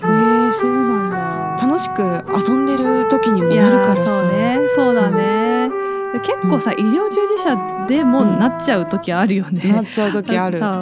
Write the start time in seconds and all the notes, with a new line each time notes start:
0.02 A4
0.58 G4
1.11 F#4
2.27 G4
2.84 A4
3.40 B4
3.95 C5
4.53 B4
5.11 A4
5.69 G4
7.36 F#4
7.93 E4